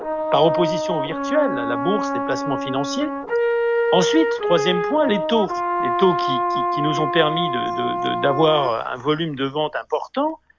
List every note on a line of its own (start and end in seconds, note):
0.00 1.09 D#4
1.09 3.27 C#4
3.29 4.38 A#4
4.39 4.94 G#4
4.95 5.47 D#4
5.47 8.75 F4